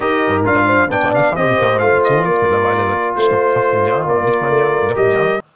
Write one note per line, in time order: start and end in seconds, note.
0.00 0.45 D#4
0.00 0.44 G4
0.00 0.65 A#4
0.00 0.43 D#5
0.44 0.87 D4
0.44 0.89 F4
0.44 0.90 F5
0.65 0.88 C5
0.87 1.32 B3
0.87 1.34 D4
0.87 1.36 D5
0.87 1.13 G5
1.14 1.35 F5
1.35 1.58 C4
1.35 1.80 G4
1.35 2.26 C5
1.35 1.78 D#5
1.58 1.80 A#3
1.78 2.24 A3
1.78 4.94 F4
1.78 2.01 F5
2.04 2.24 D#5
2.24 3.14 A#3
2.24 3.16 A#4
2.24 3.14 D5
3.16 4.05 A3
3.16 4.06 C5
3.16 4.05 C5
4.05 4.49 A#3
4.05 5.40 A#4
4.05 4.96 D5
4.49 4.94 A3
4.94 5.40 G3
4.94 5.39 G4
4.94 5.40 D#5